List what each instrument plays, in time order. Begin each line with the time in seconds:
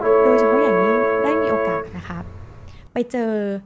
0.00 tuba A3, trombone E4, horn C#5, trumpet C#5